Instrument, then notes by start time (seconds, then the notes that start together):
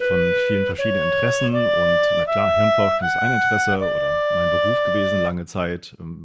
clarinet
0.00 B4
0.78 C#5
1.52 D5
2.26 E5
3.01 F#5
3.80 D5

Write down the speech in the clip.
von vielen verschiedenen Interessen. Und na klar, Hirnforschung ist ein Interesse oder mein Beruf gewesen lange Zeit.